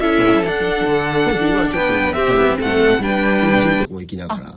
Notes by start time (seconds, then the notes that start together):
0.00 C#4 E4 A4 E5
0.44 D4 F#5
0.85 D3
1.31 D4
1.72 B3 B4 G5
2.12 C4 G4 E5
2.36 B3
2.58 A3 A4 F#5
2.97 G3 D4 B4 G5